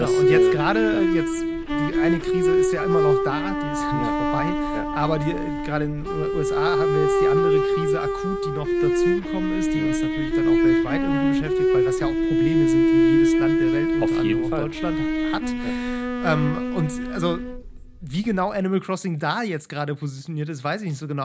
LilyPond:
\new Staff \with { instrumentName = "viola" } { \time 4/4 \tempo 4 = 109 fis'4 e'2 d'8 e'8 | fis'4 g'4 d'2~ | d'2. g'4~ | g'2.~ g'8. f'16~ |
f'8. dis'2 e'4 cis'16~ | cis'8. fis'4 e'2~ e'16~ | e'2~ e'8. dis'4~ dis'16 | b1 | }